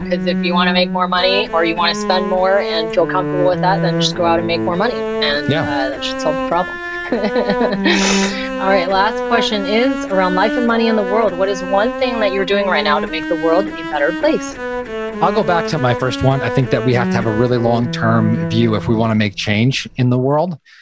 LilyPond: \new Staff \with { instrumentName = "cello" } { \time 4/4 \tempo 4 = 101 fis2 b8 a8 gis4 | a4 d4 e4 a,4 | a4 d'4 c'4 f'4 | b4 g4 c'4 b4 |
cis'4 d'4 b4 c'4~ | c'4 gis4 dis'4 e'8 dis'8 | cis'8 b8 a8 gis8 a8 b8 cis'8 b8 | a8 fis8 b8 b,8 e2 | }